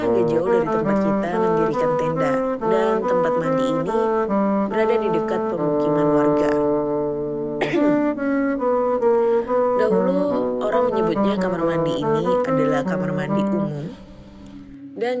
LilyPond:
\new Staff \with { instrumentName = "bassoon" } { \time 4/4 \tempo 4 = 140 ais,4 ais8 a8 g4 a4 | b4 c'4 a4 b4 | c'4 a4 g4 a4~ | a4 d2.~ |
d2 d'4 cis'4 | b4 ais4 b4 fis4 | b,4 b8 a8 g8 fis8 e4 | a8 b8 c'4 fis4 g4 | }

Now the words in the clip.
agak jauh dari tempat kita mendirikan tenda dan tempat mandi ini berada di dekat pemukiman warga. Dahulu orang menyebutnya kamar mandi ini adalah kamar mandi umum dan